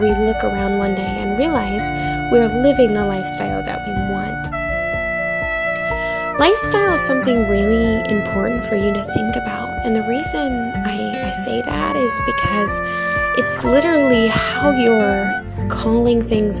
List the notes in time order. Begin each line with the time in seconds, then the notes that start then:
0.00 F#5
4.51 E5
6.33 D5
7.26 E5
9.07 F#5
11.79 C#5
12.67 D5
13.64 E5
14.52 F#5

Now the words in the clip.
we look around one day and realize we're living the lifestyle that we want. Lifestyle is something really important for you to think about. And the reason I, I say that is because it's literally how you're calling things